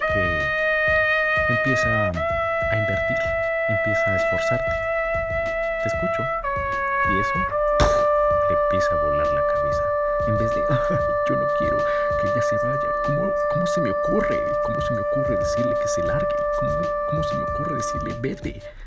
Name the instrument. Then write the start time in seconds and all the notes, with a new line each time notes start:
trumpet
0.00 D#5
2.15 E5
6.43 C#5
7.50 D5